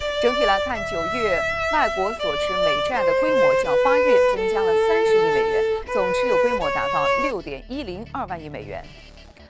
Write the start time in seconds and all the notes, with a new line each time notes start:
0.00 D5
0.75 E5
2.19 D5
2.94 C5
3.64 B4
4.36 A4
5.87 B4
6.61 C#5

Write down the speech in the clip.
整体来看，九月外国所持美债的规模较八月增加了三十亿美元，总持有规模达到六点一零二万亿美元。